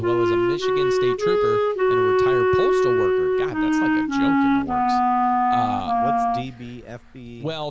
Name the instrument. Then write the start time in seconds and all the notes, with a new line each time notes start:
clarinet
0.00 F4
0.58 F#4
1.17 G#4
1.75 F#4
3.50 D#4
4.06 C#4
4.65 B3
5.85 A#3